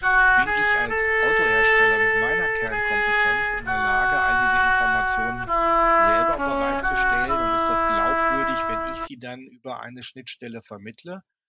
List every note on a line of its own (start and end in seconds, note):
0.02 0.45 F#4
0.45 0.88 G#4
0.88 2.70 A4
2.70 3.61 G#4
3.66 5.46 F#4
5.46 6.36 E4
6.36 6.82 C#4
6.82 7.27 F#4
7.27 9.07 E4